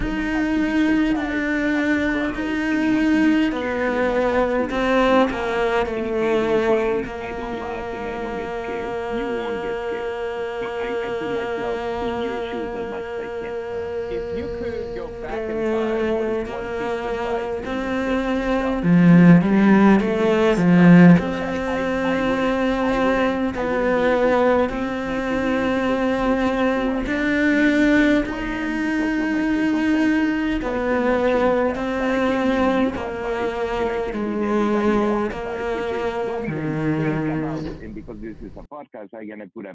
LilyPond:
\new Staff \with { instrumentName = "cello" } { \time 4/4 \tempo 4 = 51 dis'4 d'4 dis'4 b4 | c'8 ais8 a4 ais2~ | ais1~ | ais4 a4 ais4 c'4 |
f8 g8 a8 f8 c'2 | b4 c'2 d'4 | dis'2 b4 c'4 | ais4 gis4 ais4 dis4 | }